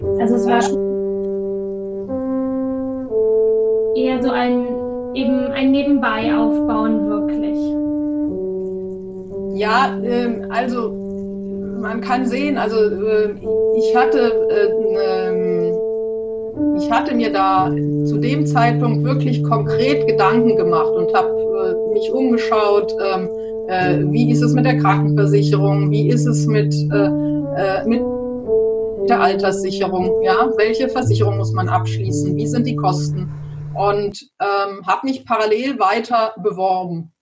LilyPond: \new Staff \with { instrumentName = "tuba" } { \time 4/4 \tempo 4 = 58 g2 c'4 a4 | b4 cis'4 d'2 | fis4 g2.~ | g4 a2. |
d'4 d2 a4~ | a2. d4~ | d2 d'8 cis'8 b8 a8 | g4 a4 a,4 d4 | }